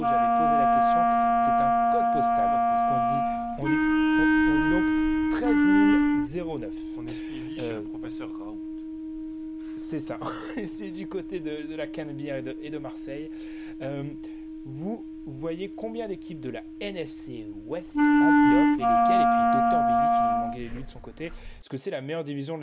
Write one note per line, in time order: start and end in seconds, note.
0.00 3.58 A#3
3.62 5.41 D#4
5.41 6.27 D4
6.27 17.91 D#4
17.94 18.78 D4
18.78 20.57 A#3